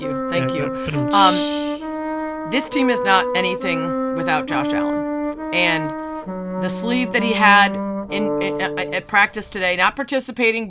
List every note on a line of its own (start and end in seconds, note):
0.00 0.90 C4
0.92 1.79 D4
1.79 2.68 D#4
2.69 3.58 B3
3.58 4.46 C4
4.46 5.36 D4
5.36 6.25 D#4
6.25 7.15 F#3
7.16 8.05 G3
8.07 8.97 D3